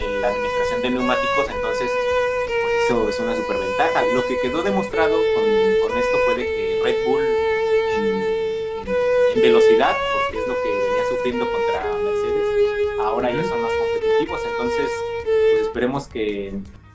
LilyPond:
\new Staff \with { instrumentName = "violin" } { \time 4/4 \tempo 4 = 122 b'2 cis''4 b'4~ | b'4 ais'4 b'2~ | b'2 a'2 | b'4 a'2.~ |
a'2 b'4 a'4 | cis''4 b'2 ais'4 | gis'2. ais'4~ | ais'8 a'8 ais'2 a'4 | }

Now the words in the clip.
la administración de neumáticos, entonces, pues eso es una superventaja. Lo que quedó demostrado con, con esto fue de que Red Bull en en velocidad, porque es lo que venía sufriendo contra Mercedes, ahora ya son más competitivos, entonces pues esperemos que,